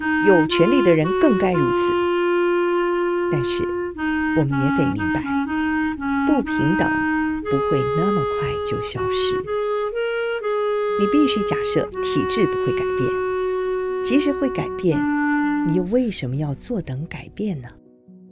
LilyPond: \new Staff \with { instrumentName = "clarinet" } { \time 4/4 \tempo 4 = 121 dis'4 f'4 fis'4 f'4~ | f'1 | dis'4 cis'4 dis'8 cis'8 dis'4 | cis'4 dis'2 gis'4~ |
gis'2 fis'4 gis'4 | ais'4 gis'2. | fis'1~ | fis'2 d'2 | }